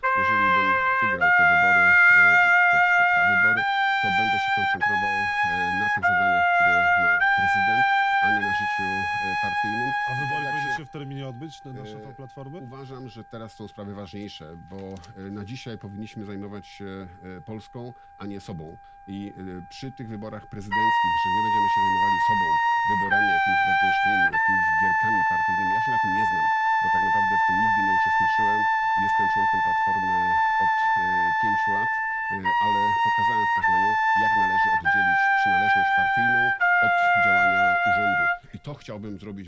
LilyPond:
\new Staff \with { instrumentName = "trumpet" } { \time 4/4 \tempo 4 = 50 c''4 f''2 g''4 | gis''4 f''4 g''4 gis''4~ | gis''4 g''2.~ | g''1~ |
g''4~ g''16 ais''2 g''8.~ | g''16 a''2.~ a''8.~ | a''2. ais''4 | a''4 g''4. f''4. | }